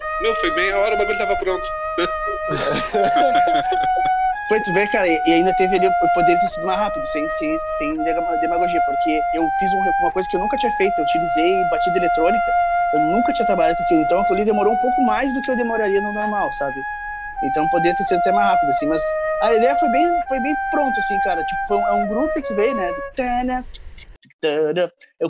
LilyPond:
\new Staff \with { instrumentName = "flute" } { \time 4/4 \tempo 4 = 83 dis''4 f''4 dis''2 | f''4 fis''4 gis''4 fis''4 | f''4 dis''2 f''4~ | f''4 g''4 gis''4 f''4~ |
f''1 | fis''4 gis''2. | g''4 f''4 dis''4 f''4 | g''2 f''8 dis''8 cis''4 | }